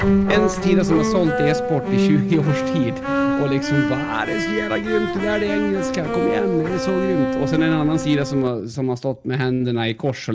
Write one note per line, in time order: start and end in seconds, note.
0.00 0.29 G3
0.32 0.60 F#3
0.60 0.90 G3
0.94 1.25 A3
1.25 1.84 B3
1.84 2.45 G3
2.45 3.02 C4
3.02 3.62 C#4
3.62 4.22 D4
4.23 4.84 E4
4.85 5.15 F4
5.18 5.46 E4
5.46 5.74 D4
5.74 6.04 C4
6.05 6.66 A#3
6.68 8.47 C4